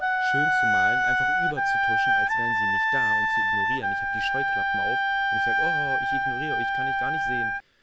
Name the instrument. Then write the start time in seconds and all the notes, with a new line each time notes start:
clarinet
0.00 F#5
1.55 G5
2.28 A5
3.81 G5